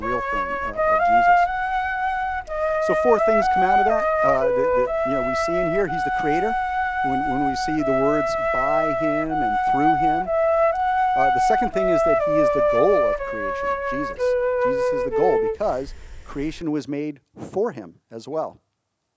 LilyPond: \new Staff \with { instrumentName = "flute" } { \time 4/4 \tempo 4 = 123 cis''4. dis''8 f''4 fis''4~ | fis''4 dis''4. e''8 fis''4 | dis''4 b'4 e''2 | fis''1 |
e''2. fis''4~ | fis''4 e''4 fis''2 | e''4 d''2 cis''4~ | cis''4 b'2 a'4 | }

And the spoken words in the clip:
real thing uh, of Jesus. So four things come out of that uh, that, that, you know we see in here. He's the creator. When, when we see the words by him and through him. Uh, the second thing is that he is the goal of creation, Jesus. Jesus is the goal because creation was made for him as well.